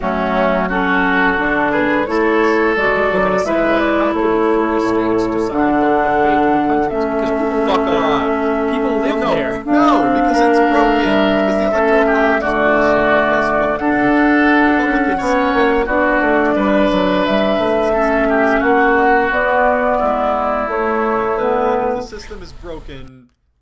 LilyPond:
<<
  \new Staff \with { instrumentName = "flute" } { \time 4/4 \tempo 4 = 87 fis'4 a'4. b'8 cis''4 | d''4 e''8 d''8 cis''2 | fis''2 e''2~ | e''2 f''2 |
e''2 d''2 | fis''2. d''4~ | d''4 e''2 fis''4 | d''2 cis''4 b'4 | }
  \new Staff \with { instrumentName = "oboe" } { \time 4/4 cis'4 fis'4. gis'8 a'4~ | a'4 b'4 a'2~ | a'1~ | a'2. ais'4~ |
ais'4 a'8 g'8 fis'2 | a'2 cis''4 fis'4 | b'2 a'8 g'8 fis'4~ | fis'4 e'2. | }
  \new Staff \with { instrumentName = "clarinet" } { \time 4/4 a4 cis'4 d'4 e'4 | fis'4 e'2. | d'2 cis'2~ | cis'2 d'2~ |
d'4 cis'4 a2 | d'2 cis'4 d'4~ | d'2 cis'2 | b2 a4 b4 | }
  \new Staff \with { instrumentName = "bassoon" } { \time 4/4 fis2 d4 a4 | gis8 fis8 gis4 a4 a,4 | d2 a2~ | a2 d'8 c'8 ais8 a8 |
g4 a4 d2 | d'4. cis'8 b8 ais8 b8 a8 | g8 fis8 g8 a4. ais4 | b4 gis4 a2 | }
>>